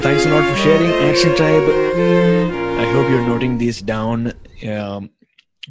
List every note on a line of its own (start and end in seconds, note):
0.00 0.53 C#4
0.00 0.56 F4
0.00 0.28 G#4
0.00 0.56 F5
0.29 0.84 C#5
0.53 0.81 G3
0.53 0.84 A#4
0.53 1.11 D#5
0.82 1.10 A3
0.82 1.41 F4
0.82 1.37 C5
1.11 1.66 A#3
1.11 1.68 C#5
1.37 1.95 F#4
1.37 1.93 A#4
1.68 1.93 D#3
1.68 2.51 C5
1.93 2.49 F3
1.93 2.22 F4
1.93 2.47 A4
2.25 2.51 D#4
2.47 3.60 A#2
2.47 3.62 C#4
2.47 3.58 F4
2.47 3.62 A#4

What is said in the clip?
Thanks a lot for sharing, Action Tribe. I hope you're noting these down. Um,